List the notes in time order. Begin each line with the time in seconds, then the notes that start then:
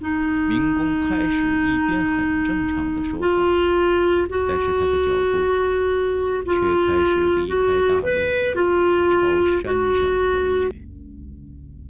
0.00 D#4
3.19 F4
4.29 F#4
6.45 F4
7.47 F#4
8.02 B4
8.55 F4
9.64 F#4